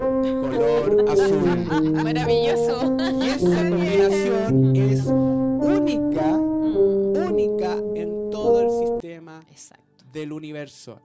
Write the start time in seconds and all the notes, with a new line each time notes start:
0.00 C4
0.55 A#3
0.85 G#3
1.12 G3
1.39 F3
1.66 D#3
2.25 A#3
2.80 C4
3.40 F3
3.91 G3
4.47 C3
5.06 C4
5.59 D4
6.17 D#4
6.73 G3
7.27 G#3
8.43 A#3